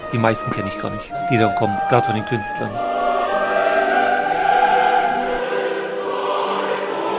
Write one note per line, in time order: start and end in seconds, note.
0.00 1.05 D#5
1.09 1.62 F5
1.62 2.15 G5
2.15 2.69 G#5
2.73 3.27 F5
3.27 4.32 G5
4.32 5.41 F5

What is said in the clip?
Die meisten kenne ich gar nicht, die dann kommen, gerade von den Künstlern.